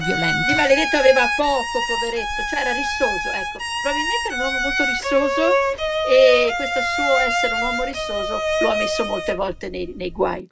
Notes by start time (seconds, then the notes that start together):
0.00 F#5
0.69 G#5
1.42 A#5
2.15 G#5
3.58 A#5
4.29 F#5
5.02 C#5
5.78 D#5
6.47 F5
7.94 D#5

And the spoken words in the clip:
Violento. Di maledetto aveva poco, poveretto, cioè era rissoso, ecco. Probabilmente era un uomo molto rissoso e questo suo essere un uomo rissoso lo ha messo molte volte nei, nei guai.